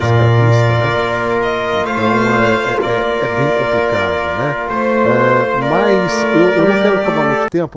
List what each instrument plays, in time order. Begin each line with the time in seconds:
0.00 double bass A#2, trombone F4, trumpet A#4, violin D5
0.94 double bass A#3
1.42 violin D#5
1.84 double bass A3, trumpet C5, violin F5
2.81 double bass A#3, trumpet A#4, violin D5
4.69 double bass A3, trumpet C5, violin C5
5.61 double bass A#3, trumpet A#4, violin D5
6.09 double bass A3
6.55 double bass G3, trombone G4
7.03 double bass A3, trumpet A4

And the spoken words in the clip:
escravista né Então é, é, é, é bem complicado, né? Uh, mas eu, eu não quero tomar muito tempo,